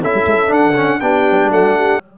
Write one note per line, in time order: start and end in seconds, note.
0.00 0.51 C#4
0.00 0.47 E4
0.00 0.99 A4
0.00 0.52 E5
0.47 0.72 D4
0.47 1.00 D4
0.47 1.00 F#5
0.75 1.00 C#4
1.00 1.50 B3
1.00 1.99 D4
1.00 1.51 G4
1.00 1.49 G5
1.50 1.99 A3
1.50 1.75 F#4
1.50 1.99 F#5
1.75 1.99 G4